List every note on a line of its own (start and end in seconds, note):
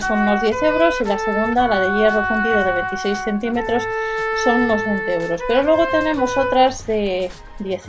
0.00 0.51 F#4
0.51 1.03 B4
1.05 1.56 A4
1.56 3.53 F#4
3.55 5.39 A4
5.39 5.64 B4
5.64 6.16 C5
6.16 6.69 B4